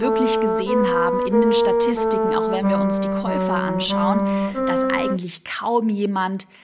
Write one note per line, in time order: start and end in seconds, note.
0.00 0.65 A3
0.65 1.29 B3
1.30 1.94 A#3
1.94 2.58 A3
2.62 3.24 G3
3.24 3.87 F#3
3.87 4.52 G3
4.53 5.16 C4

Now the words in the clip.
wirklich gesehen haben in den Statistiken, auch wenn wir uns die Käufer anschauen, dass eigentlich kaum jemand